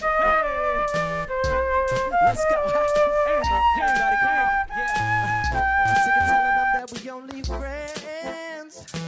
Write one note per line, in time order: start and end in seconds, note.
0.01 0.42 D#5
0.42 1.27 D5
1.28 2.11 C5
2.11 2.32 F5
2.35 2.56 D#5
2.56 3.41 D5
3.41 3.80 A#5
3.80 4.65 G5
4.69 5.53 G#5
5.53 6.79 G5